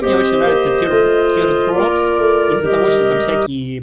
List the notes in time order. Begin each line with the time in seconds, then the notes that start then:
0.00 C4 G4 C5 D#5
0.43 A#3
0.87 A3 F4
1.74 A#3 A#4 D5
2.18 A3
2.62 G3 G4 D#5